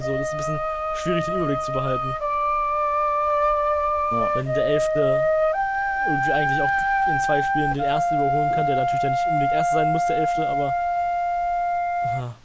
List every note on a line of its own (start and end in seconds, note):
0.00 2.20 D#5
2.20 4.42 D5
4.45 5.53 D#5
5.53 7.75 G5
7.77 12.21 F5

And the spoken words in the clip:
so. Das ist ein bisschen schwierig, den Überblick zu behalten. Ja. Wenn der Elfte irgendwie eigentlich auch in zwei Spielen den ersten überholen kann, der natürlich dann nicht unbedingt erster sein muss, der Elfte, aber ah,